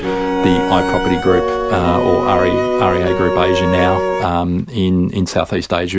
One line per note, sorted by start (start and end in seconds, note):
0.00 1.22 F#3
0.00 1.21 C#4
0.00 1.22 A#4
0.00 1.83 F#5
1.22 1.83 A#3
1.22 4.24 F#4
1.22 1.80 C#5
1.80 3.01 B3
1.80 3.01 B4
1.80 3.04 D#5
3.01 4.22 F#3
3.01 4.24 A#4
3.01 4.24 C#5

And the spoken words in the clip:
the iProperty Group uh, or RE, REA Group Asia now um, in in Southeast Asia